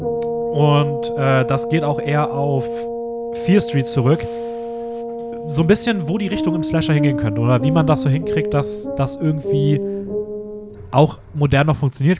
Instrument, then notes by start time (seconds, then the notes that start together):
tuba
0.00 A#3
6.30 D#4
6.94 D4
7.59 C4
8.20 G#3
8.83 C#4
9.43 G3
10.08 G#3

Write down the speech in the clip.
und äh, das geht auch eher auf Fear Street zurück, so ein bisschen, wo die Richtung im Slasher hingehen könnte oder wie man das so hinkriegt, dass das irgendwie auch modern noch funktioniert.